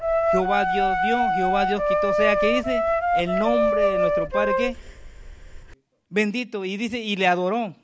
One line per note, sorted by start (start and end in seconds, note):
0.00 0.41 E5
0.41 1.77 F#5
1.77 2.61 D5
2.63 3.00 E5
3.00 3.21 F5
3.26 3.43 E5
3.43 4.27 D5
4.32 4.74 C5